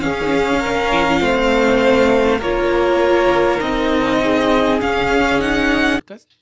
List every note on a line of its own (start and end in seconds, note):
0.00 1.19 C#4
0.00 1.21 C#4
0.00 0.59 G#4
0.00 2.40 F5
0.59 1.19 A#4
1.19 2.40 A3
1.19 2.39 C4
1.19 2.38 C5
2.38 3.60 A#3
2.38 3.60 F4
2.38 4.18 A#4
2.38 3.60 C#5
3.60 4.80 C4
3.60 4.79 D#4
3.60 4.80 D#5
4.22 6.00 G#4
4.79 5.40 C#4
4.79 6.00 C#4
4.79 5.40 F5
5.40 6.00 D#4
5.40 6.00 F#5